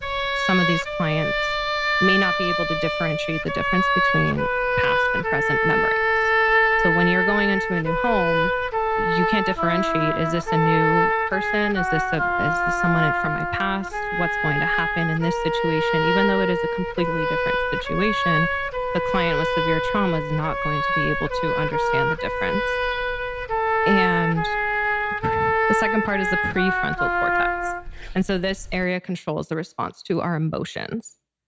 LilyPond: \new Staff \with { instrumentName = "oboe" } { \time 4/4 \tempo 4 = 69 cis''4 d''2. | cis''4 b'4 a'2~ | a'4 b'4 a'4 e'4 | a'4 gis'8 fis'8 f'2 |
gis'4. ais'2 b'8~ | b'8 cis''4 b'2 cis''8~ | cis''8 b'8 ais'8 b'4. a'4 | gis'4 a'4 gis'8 fis'8 f'4 | }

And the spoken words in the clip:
some of these clients may not be able to differentiate the difference between past and present memories. So, when you're going into a new home, you can't differentiate is this a new person? Is this a is this someone from my past? What's going to happen in this situation? Even though it is a completely different situation the client with severe trauma is not going to be able to understand the difference. And the second part is the prefrontal cortex and so this area controls the response to our emotions.